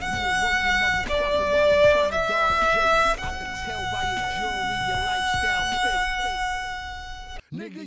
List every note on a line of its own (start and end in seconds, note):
0.00 1.05 F#5
1.08 2.11 D5
2.11 3.16 E5
3.18 7.39 F#5